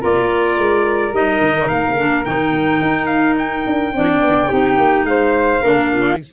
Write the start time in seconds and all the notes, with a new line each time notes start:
0.00 A#3 F4 A#4 D5
0.58 G#3
1.12 G3 D#4 D#5
1.40 D#3
1.68 A#3 F5
1.96 D4
2.24 D#3 D#4 G5
2.81 D#4
3.06 F5
3.38 G5
3.66 D4
3.93 C4 D4 D5
4.21 B3
4.48 C4 D#4 G4
4.77 A#3
5.04 G#3 C5 F5
5.62 A#3 D4 A#4
5.92 F4